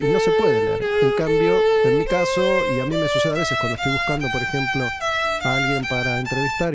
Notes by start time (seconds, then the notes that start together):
0.01 A4
0.80 G#4
1.26 A4
2.06 C5
2.91 D5
3.35 E5
3.77 F5
4.20 G5
5.00 E5
5.40 F5
5.82 G5
6.24 A5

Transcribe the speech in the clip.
y no se puede leer. En cambio, en mi caso, y a mí me sucede a veces cuando estoy buscando, por ejemplo, a alguien para entrevistar